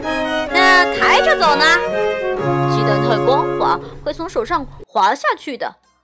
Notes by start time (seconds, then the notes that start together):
0.00 C4 D#4 D#5 G#5
0.24 F#5
0.47 C#4 G#4 C#5 F5
0.96 A#3 F#4 F#5
1.43 F#3 A#4 D#5
1.90 G#3 G#4 C5
2.18 F#4
2.37 C#3 F4 G#4 C#5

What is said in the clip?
那抬着走呢？鸡蛋太光滑，会从手上滑下去的。